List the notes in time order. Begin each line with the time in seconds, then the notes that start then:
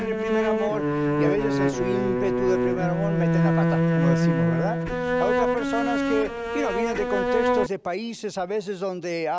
0.00 A3
0.70 D3
1.38 C#3
1.73 B2
2.77 E3
4.88 B3
5.58 C#4
6.25 A#3
6.98 B3